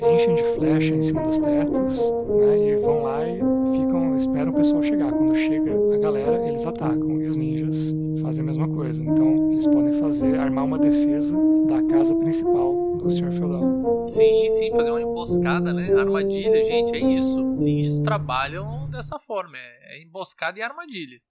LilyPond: \new Staff \with { instrumentName = "tuba" } { \time 4/4 \tempo 4 = 106 ais4 dis4 dis'8 d'8 c'8 ais8 | gis4 ais4 c'2 | d'4 dis'4 gis4 ais4 | dis1 |
dis'4 d'4 c'4 d'4 | dis'4 e'4 f'4 f4 | c'8 ais8 a4 ais4 f4 | g4 a8 ais8 c'4 d4 | }